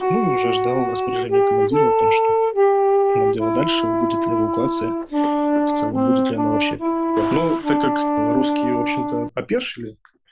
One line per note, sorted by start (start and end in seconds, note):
0.00 1.26 F#4
1.27 1.69 G4
1.70 2.52 A4
2.52 3.35 G4
3.35 5.04 E4
5.09 5.92 D4
5.92 6.33 C4
6.33 6.76 D4
6.76 7.61 E4
7.61 9.29 D4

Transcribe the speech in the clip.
Ну и уже ждал распоряжения командира о том, что нам делать дальше, будет ли эвакуация, в целом будет ли она вообще. Ну, так как русские, в общем-то, опешили,